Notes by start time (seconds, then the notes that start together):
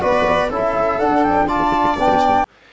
0.00 B3 F#4 B4 D5
0.49 C#4 E4 A4 E5
0.99 D4 F#5
1.23 G5
1.47 F4 D5 A5
1.98 B3 D4 G5